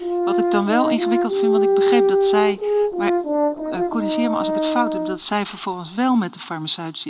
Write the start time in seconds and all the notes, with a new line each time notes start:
0.00 F4
0.65 D#4
0.96 F4
1.27 G4
2.58 G#4
2.92 F4
3.23 D4
3.57 D#4
3.75 F4
3.89 D#4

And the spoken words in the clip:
Wat ik dan wel ingewikkeld vind, want ik begreep dat zij... maar uh, corrigeer me als ik het fout heb, dat zij vervolgens wel met de farmaceutische